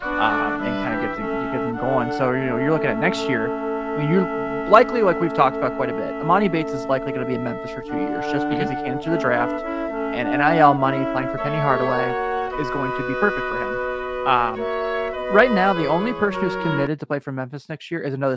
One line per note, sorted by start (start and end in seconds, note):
0.00 0.27 B3
0.00 1.17 D4
0.00 0.57 F#4
0.00 0.58 D5
0.27 0.56 A3
0.58 0.87 G3
0.58 0.87 B4
0.58 1.72 E5
0.87 1.18 E3
0.87 1.16 G4
1.16 1.75 A3
1.16 1.72 C#4
1.16 11.35 A4
1.72 2.30 D3
1.72 2.30 D4
1.72 2.30 F#5
2.30 7.83 A3
2.30 7.85 C#4
2.30 7.84 E5
7.85 9.05 D3
7.85 9.01 D4
7.85 9.02 F#5
9.02 9.31 A3
9.02 9.31 C#4
9.02 10.18 E5
9.31 9.60 B3
9.31 9.60 D4
9.60 9.88 C#4
9.60 9.90 E4
9.88 10.17 A3
9.88 10.19 C#4
10.19 10.76 D4
10.19 10.79 D4
10.19 10.77 F#5
10.76 11.35 C#4
10.76 11.36 E4
10.76 11.92 E5
11.36 11.91 A3
11.36 11.65 A4
11.36 12.50 C#5
11.65 11.95 G4
11.91 12.50 A#3
11.91 15.71 F#4
11.91 12.50 F#5
12.50 14.54 B3
12.50 14.54 B4
12.50 14.54 D#5
14.54 15.13 A#3
14.54 15.11 C#5
14.54 15.14 E5
15.11 15.73 B3
15.11 16.28 B4
15.11 15.72 D#5
15.71 16.29 E3
15.71 16.30 G#4
15.71 16.87 C#5
16.29 16.87 F#3
16.29 16.59 F#4
16.29 16.87 A#4
16.59 16.87 E4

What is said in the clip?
um, and kind of get them get them going. So you know you're looking at next year. I mean, you're likely like we've talked about quite a bit. Emoni Bates is likely going to be in Memphis for two years just because mm-hmm. he came to the draft, and NIL money playing for Penny Hardaway is going to be perfect for him. Um, right now, the only person who's committed to play for Memphis next year is another